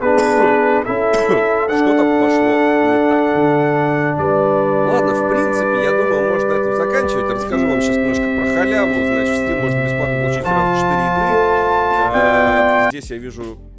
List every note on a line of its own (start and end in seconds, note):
0.00 0.84 B3
0.00 0.85 D4
0.00 0.83 G#4
0.00 0.84 B4
0.85 1.68 C#4
0.85 1.68 E4
0.85 4.18 A4
0.85 1.68 E5
1.68 3.34 D4
1.68 5.83 D4
1.68 4.18 F#5
3.34 4.17 D3
4.18 7.50 G3
4.18 7.50 B4
4.18 7.51 D5
5.83 10.42 G4
7.50 9.58 C4
7.50 12.08 C5
7.50 10.43 E5
9.58 10.41 C3
10.44 11.27 F3
10.44 12.90 F4
10.44 12.11 A5
11.27 12.10 A3
12.11 12.90 B3
12.11 12.90 D5
12.11 12.90 G5